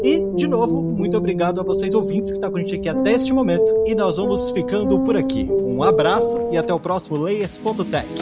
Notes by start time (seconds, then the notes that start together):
0.00 G3
0.32 F3
0.63 E3
0.98 F3
1.61 G3
2.92 C4
3.53 A3
4.21 B3
4.82 C4
5.48 G3
5.80 A3
6.13 A#3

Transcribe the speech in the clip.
E, de novo, muito obrigado a vocês ouvintes que estão com a gente aqui até este momento. E nós vamos ficando por aqui. Um abraço e até o próximo Layers.tech.